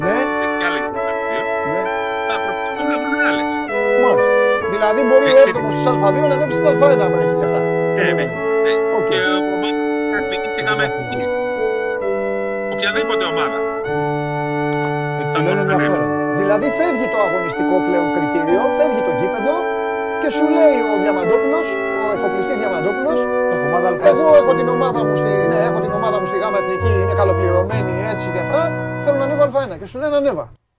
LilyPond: <<
  \new Staff \with { instrumentName = "trumpet" } { \time 4/4 \tempo 4 = 65 d''4 e''4 g''4 fis''4 | e''8 d''8 cis''4 b'2 | e''2 fis''2~ | fis''4 e''2 fis''4~ |
fis''4 d''4 e''4 fis''4 | g''2 fis''4 e''4 | fis''4 d''4 cis''4 d''4 | cis''2 b'2 | }
  \new Staff \with { instrumentName = "horn" } { \time 4/4 a'1 | b'4 a'4 fis'4 gis'4~ | gis'4 a'2. | b'2 a'2~ |
a'1 | b'4 a'2~ a'8 g'8 | fis'1~ | fis'4. e'8 dis'2 | }
  \new Staff \with { instrumentName = "trombone" } { \time 4/4 fis'4 e'2 d'4 | b4 e'4 d'4 b4~ | b4 cis'4 d'2~ | d'2 cis'4 d'4~ |
d'4 fis'4 e'4 d'4~ | d'4 e'4 d'4 cis'4~ | cis'4 b4 ais4 b4~ | b4 ais4 fis2 | }
  \new Staff \with { instrumentName = "tuba" } { \time 4/4 d'4 cis'2 d'4 | gis4 a4 d4 e4~ | e4 a4 d'4 cis'4 | b8 a8 g4 a4 d4~ |
d4 d'4 cis'4 d'4 | b4 cis'4 d'4 a4 | ais4 b4 fis8 e8 d8 e8 | fis4 fis,4 b,2 | }
>>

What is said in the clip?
Ναι. Έτσι και άλλες για τις άλλες δύο, ναι. θα προσπαθούν να βρουν άλλες. Μάλιστα. Δηλαδή μπορεί ο Ε, 7ο της Α2 να ανέβει στην Α1 άμα έχει λεφτά. Και Ε, μπορεί να ναι. ανέβει. Ναι. Οκ. Και ομάδα που είναι εθνική και Και Γάμμα Εθνική. εθνική. Οποιαδήποτε ομάδα. Εκδηλώνει Θα ενδιαφέρον. Δηλαδή φεύγει το αγωνιστικό πλέον κριτήριο, φεύγει το γήπεδο και σου λέει ο Διαμαντόπουλος, ο εφοπλιστής Διαμαντόπουλος, Έχω ομάδα εγώ αλφάσκα. έχω την ομάδα μου στη, ναι, έχω την ομάδα μου στη γάμα εθνική, είναι καλοπληρωμένη έτσι και αυτά, θέλω να ανέβω Α1 και σου λένε ανέβα.